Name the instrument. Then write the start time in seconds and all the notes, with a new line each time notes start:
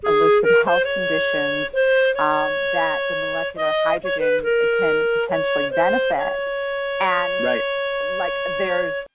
clarinet
0.02 G#4
0.42 A#4
0.66 C5
0.84 C#5
1.73 C5
2.14 C#5
3.55 D#5
4.03 C#5
4.19 B4
4.42 A#4
5.29 C#5
5.71 C5
6.16 C#5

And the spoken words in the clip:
a list of health conditions um, that the molecular hydrogen can potentially benefit, and right. like there's